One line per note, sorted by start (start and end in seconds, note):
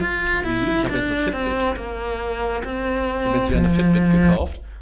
0.00 0.43 F4
0.43 0.87 E4
0.89 1.32 D4
1.32 1.75 C4
1.75 2.62 A#3
2.64 3.51 C4
3.53 4.37 F3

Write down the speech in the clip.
Wie süß, ich habe jetzt eine Fitbit. Ich habe jetzt wieder eine Fitbit gekauft.